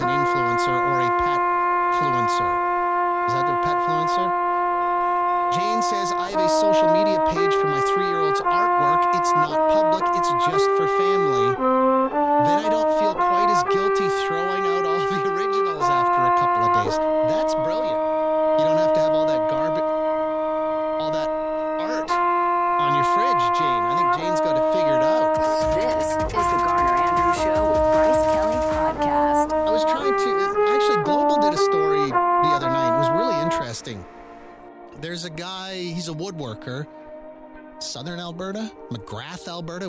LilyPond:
\new Staff \with { instrumentName = "trombone" } { \time 4/4 \tempo 4 = 57 f'1~ | f'2 dis'4 g'4 | f'4 dis'8 f'8 g'4 c'8 d'8 | dis'8 f'8 g'2 f'4 |
dis'1~ | dis'4 f'2 dis'4~ | dis'4 f'4 dis'4. d'8 | dis'8 g'8 gis'8 d'8 g'8 f'8 e'4 | }